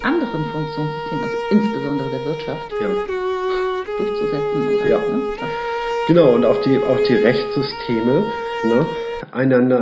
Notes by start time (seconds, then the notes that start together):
0.00 A#4
2.69 G#4
3.08 F#4
3.85 G#4
5.37 A#4
6.15 G#4
7.70 A#4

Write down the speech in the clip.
anderen Funktionssystemen, also insbesondere der Wirtschaft, ja. durchzusetzen oder Ja. ne? Genau, und auch die, auch die Rechtssysteme ne, einander